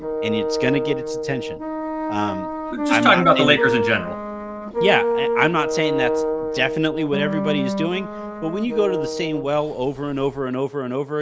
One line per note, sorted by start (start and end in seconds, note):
0.00 1.58 D#3
1.58 2.76 D#4
2.76 3.12 D4
3.12 3.51 C4
3.55 3.92 A#3
3.92 4.71 G#3
4.73 5.51 A#3
5.51 7.09 D#3
7.11 7.89 G3
7.89 8.66 G#3
8.66 9.45 D#3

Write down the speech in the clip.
and it's going to get its attention. Um, Just I'm talking about the Lakers in general. yeah, I- I'm not saying that's definitely what everybody is doing, but when you go to the same well over and over and over and over